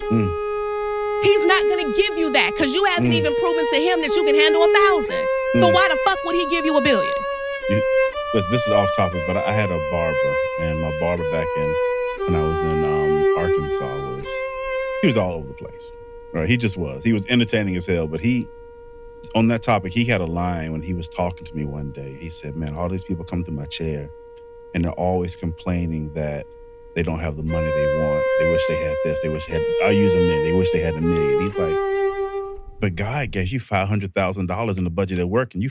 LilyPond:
\new Staff \with { instrumentName = "violin" } { \time 4/4 \tempo 4 = 59 gis'2. ais'4 | gis'4 c''4 cis''4. c''8 | d''4 c''2 b'4 | g'2 c''4 ais'4~ |
ais'1~ | ais'1~ | ais'2. c''4~ | c''4 ais'4. gis'8 g'4 | }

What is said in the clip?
Mm. He's not going to give you that because you haven't Mm. even proven to him that you can handle a thousand. So Mm. why the fuck would he give you a billion? Listen, this is off topic, but I had a barber, and my barber back in when I was in um, Arkansas was he was all over the place. Right, he just was. He was entertaining as hell, but he on that topic, he had a line when he was talking to me one day. He said, "Man, all these people come to my chair, and they're always complaining that they don't have the money they want. They wish they had this. They wish they had. I use a million. They wish they had a million. He's like, but God gave you five hundred thousand dollars in the budget at work, and you